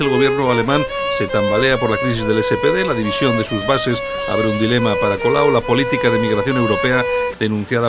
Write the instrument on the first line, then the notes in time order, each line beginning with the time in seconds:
violin
0.01 G#4
0.44 A#4
0.67 C5
0.88 C#5
1.28 C5
1.73 C#5
2.17 B4
3.03 C#5
3.48 D#5
3.89 C#5
4.75 B4
5.17 A#4
5.61 B4
6.49 C#5
6.89 B4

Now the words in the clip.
el gobierno alemán se tambalea por la crisis del SPD, la división de sus bases abre un dilema para Colau, la política de migración europea denunciada